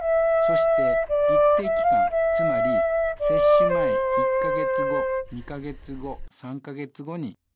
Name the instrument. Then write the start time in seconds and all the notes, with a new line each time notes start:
flute
0.00 E5
1.08 D5
1.62 E5
1.83 F5
2.10 E5
3.19 D5
3.69 C5